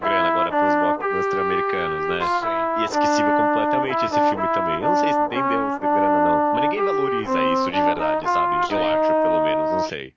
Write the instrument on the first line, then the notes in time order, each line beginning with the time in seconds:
trombone
0.02 E4
0.50 D4
1.01 G4
2.20 F4
2.42 E4
2.91 D4
3.89 E4
4.11 D4
4.37 E4
4.81 D4
5.33 C#4
5.81 D4
6.76 G4
7.26 C4
7.72 D4
7.98 D#4
8.24 F4
8.70 D#4